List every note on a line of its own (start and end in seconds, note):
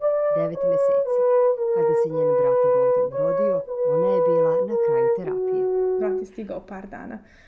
0.00 0.52 D5
0.54 1.05 C#5
1.05 1.57 B4
1.57 2.09 A#4
2.09 3.11 B4
3.11 3.63 C#5
3.67 4.69 B4
4.69 5.21 A#4
5.23 6.28 F#4